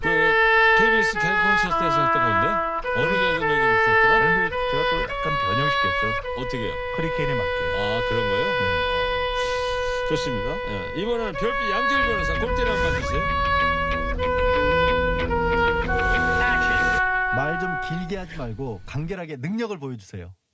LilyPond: \new Staff \with { instrumentName = "oboe" } { \time 4/4 \tempo 4 = 106 a'2 gis'4 e'4~ | e'4 b'4 a'2 | b'4 cis''2 b'4~ | b'1~ |
b'1 | cis''2 b'4 cis''4~ | cis''4 b'2 ais'4 | fis'1 | }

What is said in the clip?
그 KBS 개그 콘서트에서 했던 건데 어느 개그맨이 그렇게 했더라? 아니, 근데 제가 또 약간 변형시켰죠. 어떻게 해요? 허리케인에 맞게. 아 그런 거요? 네. 아, 좋습니다. 예, 이번에는 별빛 양지열 변호사 골때리 한번 주세요. 말 좀 길게 하지 말고 간결하게 능력을 보여주세요.